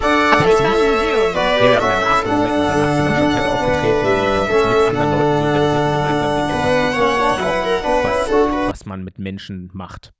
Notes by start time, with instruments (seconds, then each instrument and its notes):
0.00 tuba D4, trombone A4, viola D5, violin F#5
0.44 tuba A3, viola C#5, violin E5
1.33 tuba B3, trombone F#4, viola B4, violin D5
1.55 trombone G4
1.78 tuba C#4, trombone F#4, viola A4, violin E5
2.02 trombone E4
2.25 trombone D4, tuba D4, violin F#5
2.67 tuba D3
3.14 tuba D4
3.37 tuba C#4
3.59 tuba B3, viola B4
3.81 tuba A3
4.03 tuba G3, violin E5
4.47 tuba A3, trombone C#4, viola A4
4.89 tuba D3, trombone D4, violin F#5
6.05 tuba D4
6.48 tuba B3, viola B4
6.93 tuba A#3, trombone C#4, viola C#5
7.19 trombone D4
7.36 tuba F#3, trombone E4, viola B4
7.64 viola A#4
7.82 tuba B3, trombone D4, viola B4
8.05 tuba C#4, trombone E4
8.26 tuba D4, trombone F#4, viola A4
8.52 viola B4